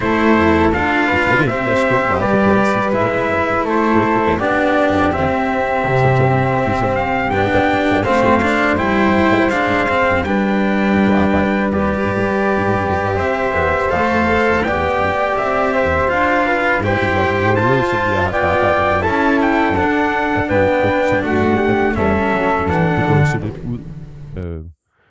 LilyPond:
<<
  \new Staff \with { instrumentName = "trumpet" } { \time 4/4 \tempo 4 = 82 c''4 f''4 e''4 d''4 | e''4 c''4 d''4 e''4~ | e''4. f''8 g''4 f''4 | g''4 f''4 g''2 |
d''2 e''4 f''4 | g''4 e''4 f''4 g''4 | a''4 g''4 a''8 g''8 fis''4 | g''4 fis''4 e''4 fis''4 | }
  \new Staff \with { instrumentName = "flute" } { \time 4/4 a'4. b'8 c''4 b'4~ | b'4 a'4 g'2~ | g'2. c''4~ | c''2 b'2~ |
b'2 c''2 | d''4. c''4 b'8 c''4~ | c''4 d''4 a'2 | b'4 fis'8 g'8 a'2 | }
  \new Staff \with { instrumentName = "cello" } { \time 4/4 e'4 f'4 g'2 | e'2 d'4 c'4~ | c'2 d'4 c'8 d'8 | e'4 d'8 c'8 d'2 |
g'2. a'4 | g'2 f'4 g'4 | f'2 e'4 d'4~ | d'2 cis'4 d'4 | }
  \new Staff \with { instrumentName = "double bass" } { \time 4/4 a4 d'4 c'4 g4 | gis4 a4 b4 c'4 | c4 c'4 b4 a4 | g4 gis4 g2~ |
g2 c'8 b8 a4 | b4 c'4 d'4 e'4 | f'4 b4 cis'4 d'4 | b4 a4 g8 fis8 e8 d8 | }
>>